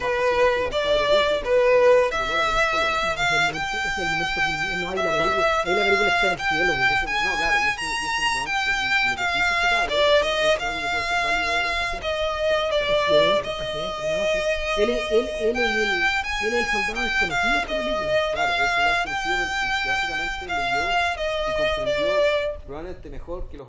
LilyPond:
\new Staff \with { instrumentName = "violin" } { \time 4/4 \tempo 4 = 85 b'4 d''4 b'4 e''4~ | e''8 f''8 g''2 e''4 | f''4 g''4 gis''4 ais''4 | g''4 f''4 d''8 dis''8 f''4~ |
f''4 dis''4 d''4 dis''4~ | dis''2 g''4 gis''4 | g''8 f''8 dis''4 f''4 g''4~ | g''4 f''4 dis''4 d''4 | }